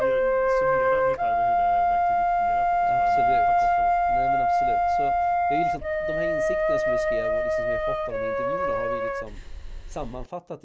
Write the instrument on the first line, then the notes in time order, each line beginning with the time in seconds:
flute
0.00 C5
1.17 F5
5.80 D#5
8.10 C#5